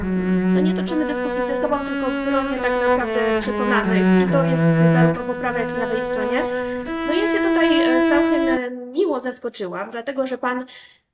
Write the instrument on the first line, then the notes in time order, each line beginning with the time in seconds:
cello
0.01 F#3
0.87 B3
1.73 C#4
2.57 B3
3.00 A3
3.44 G#3
3.84 F#3
4.29 E3
5.15 B3
6.86 E4